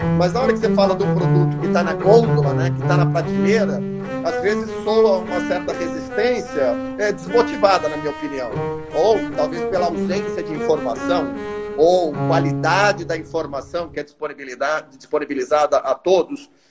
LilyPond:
\new Staff \with { instrumentName = "double bass" } { \time 4/4 \tempo 4 = 148 e4 a8 g8 fis8 e8 d4 | g8 fis8 e8 d8 c4 d4 | g2 c'8 b8 a8 gis8 | a4 d'4 c'4 b4 |
c'2 d'4 dis'4~ | dis'4 dis4 dis'8 d'8 c'8 ais8 | gis8 g8 gis4 ais8 c'8 cis'4 | gis2 cis2 | }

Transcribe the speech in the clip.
Mas na hora que você fala de um produto que está na gôndola, né? que está na prateleira, às vezes soa uma certa resistência é, desmotivada, na minha opinião. Ou talvez pela ausência de informação ou qualidade da informação que é disponibilizada a todos.